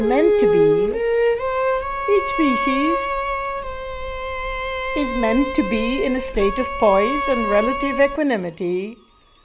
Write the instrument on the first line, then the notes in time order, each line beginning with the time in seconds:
viola
0.00 G#4
0.93 A#4
1.38 C5
1.81 C#5
3.62 C5
6.38 C#5